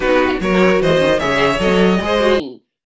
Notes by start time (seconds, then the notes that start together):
0.00 B3 D#4 F#4 B4
0.40 F#3 F#4 A#4 C#5
0.81 E3 C5 D#5
1.00 D#3
1.18 C#3 G#4 C#5 E5
1.59 F#3 A4 D#5
2.00 G#3 G#4 C5
2.20 F#4